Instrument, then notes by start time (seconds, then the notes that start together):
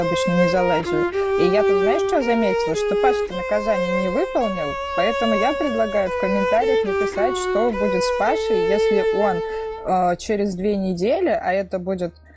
violin
0.00 C5
0.55 A#4
0.85 F4
1.12 G4
2.20 A#4
2.73 G#4
3.30 C5
4.40 C#5
6.05 B4
6.59 A4
6.85 G4
7.15 F#4
7.72 B4
8.25 A4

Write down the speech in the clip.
обычно не залазю. И я тут, знаешь, что заметила? Что Паша-то наказание не выполнил, поэтому я предлагаю в комментариях написать, что будет с Пашей, если он э, через две недели, а это будет